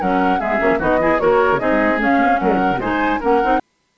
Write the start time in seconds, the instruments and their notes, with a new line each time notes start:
0.00 bassoon F#3, clarinet C#4, oboe A#4, flute F#5
0.39 bassoon G#3, clarinet B3, oboe G#4, flute E5
0.58 bassoon A#3, clarinet C#4
0.78 bassoon B3, clarinet D#4, oboe F#4, flute D#5
1.01 clarinet E4, oboe G#4
1.19 bassoon A#3, clarinet F#4, oboe A#4, flute C#5
1.58 bassoon C4, clarinet D#4, oboe G#4, flute D#5
1.98 clarinet C#4, bassoon C#4, flute F5
2.39 bassoon F#3, oboe A#4, flute F#5
2.77 bassoon G#3, clarinet D#4, oboe C5, flute G#5
3.20 bassoon A#3, clarinet C#4, oboe A#4, flute F#5
3.43 bassoon C4, clarinet D#4